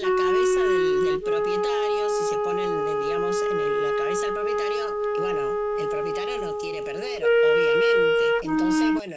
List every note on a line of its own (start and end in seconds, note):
0.00 1.18 F#4
1.18 7.18 G#4
7.21 8.41 A#4
8.44 8.99 D#4